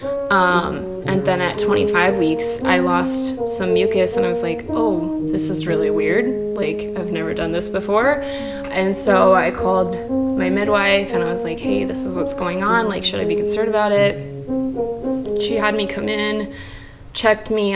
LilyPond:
\new Staff \with { instrumentName = "tuba" } { \time 4/4 \tempo 4 = 116 cis'4 fis4 cis4 gis4 | ais4 c'4. ais8 a4 | ais4 dis'4 dis4 gis4~ | gis2.~ gis8 cis'8~ |
cis'4. b4 ais4 c'8~ | c'8 cis'4 ais4 c'4 cis'8~ | cis'8 fis4 gis4. cis4 | c'8 ais8 c'8 gis8 cis'2 | }